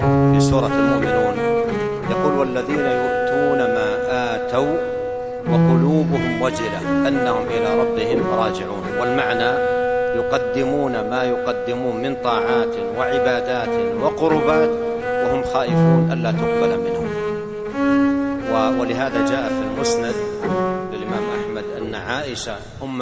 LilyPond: \new Staff \with { instrumentName = "double bass" } { \time 4/4 \tempo 4 = 88 cis4 cis'8 b8 ais8 gis8 fis4 | b1 | e4 e'8 dis'8 cis'8 b8 ais4 | fis4 b2.~ |
b2 ais4 b4 | ais8 gis8 ais4 b4 e4 | ais4 gis4 cis'4 c'4 | cis'8 c'8 ais8 gis8 fis4 gis4 | }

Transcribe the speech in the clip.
في سورة المؤمنون يقول والذين يؤتون ما آتوا وقلوبهم وجلة أنهم إلى ربهم راجعون والمعنى يقدمون ما يقدمون من طاعات وعبادات وقربات وهم خائفون ألا تقبل منهم. ولهذا جاء في المسند للإمام أحمد أن عائشة أم